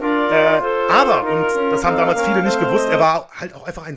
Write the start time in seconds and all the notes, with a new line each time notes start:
0.00 D4 F4 A#4 D5
0.30 D#4
0.60 F4 A4 C5
1.21 D#4 A#4
1.54 C#4
1.80 C4 D#4 A4 F5
2.14 A#3 C#4 A#4
2.42 A3 C4 C5
2.74 D#5